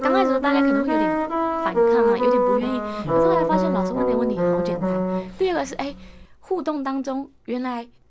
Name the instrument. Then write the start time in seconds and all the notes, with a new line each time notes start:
bassoon
0.00 C4
0.40 C#4
0.87 D#4
1.29 E4
1.74 A#3
2.16 B3
2.60 G#3
3.06 E3
3.50 F#3
3.92 B2
4.35 F3
4.80 F#3